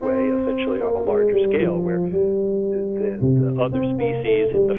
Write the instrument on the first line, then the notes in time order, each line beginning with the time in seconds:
tuba
0.01 C4
0.80 A#3
1.05 G#3
1.32 G3
1.60 F3
2.11 G3
3.21 C3
3.71 C4
3.98 A#3
4.24 A3
4.53 G3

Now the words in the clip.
way, essentially on a larger scale, where the, the other species in the